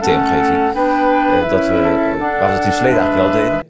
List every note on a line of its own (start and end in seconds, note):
0.00 0.73 A3
0.00 0.73 C#4
0.00 0.72 A4
0.00 0.73 F#5
0.73 1.45 B3
0.73 1.46 D4
0.73 1.83 B4
0.73 1.42 G5
1.42 2.18 E4
1.42 2.14 E5
1.49 2.18 C#4
1.83 2.91 A4
2.18 3.62 D4
2.18 2.89 D4
2.18 2.90 F#5
2.89 3.61 G#3
2.89 3.62 B4
2.89 3.62 E5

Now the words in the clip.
IT-omgeving, eh, dat we, eh, waar we dat in het verleden eigenlijk wel deden.